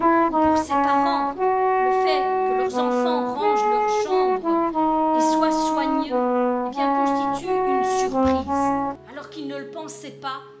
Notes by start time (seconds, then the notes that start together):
0.00 E4
0.30 D#4
0.66 C#4
1.35 F#4
2.70 B3
3.39 G#4
4.04 F#4
4.40 E4
4.71 D#4
6.07 B3
6.72 C#4
7.42 F#4
8.09 C4
8.43 C#4